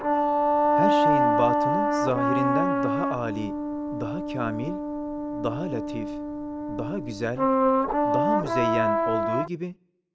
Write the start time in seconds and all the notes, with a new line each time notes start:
0.00 D4
2.11 C#4
3.16 D4
7.35 C4
7.91 D4
8.45 E4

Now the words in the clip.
Her şeyin batını zahirinden daha âli daha kamil, daha latif, daha güzel, daha müzeyyen olduğu gibi,